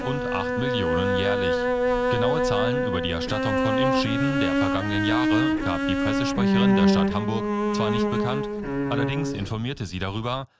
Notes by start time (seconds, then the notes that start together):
0.00 B3
3.30 C4
4.05 C#4
4.79 D#4
5.60 C#4
6.35 G3
7.09 G#3
8.63 C#3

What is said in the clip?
und 8 Millionen jährlich. Genaue Zahlen über die Erstattung von Impfschäden der vergangenen Jahre gab die Pressesprecherin der Stadt Hamburg zwar nicht bekannt, allerdings informierte sie darüber,